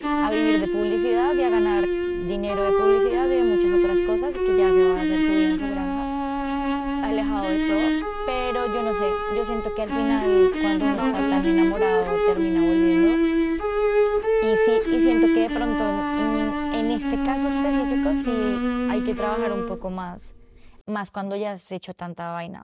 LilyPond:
\new Staff \with { instrumentName = "viola" } { \time 4/4 \tempo 4 = 97 d'8 dis'8 f'2. | g'4 f'2 fis'4 | dis'4 cis'2. | dis'4 gis'2. |
cis'8 fis'8 dis'8 cis'16 c'16 cis'8 e'8 a'8 gis'8 | e'2 gis'4 a'4 | e'4 d'2~ d'8 cis'8~ | cis'4. b4. ais4 | }